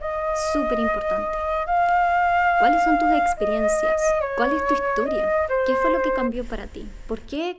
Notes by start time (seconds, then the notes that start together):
0.00 D#5
1.66 F5
3.36 D#5
4.21 C#5
5.05 D#5
5.48 C5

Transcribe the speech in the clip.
súper importante. ¿Cuáles son tus experiencias? ¿Cuál es tu historia? ¿Qué fue lo que cambió para ti? ¿Por qué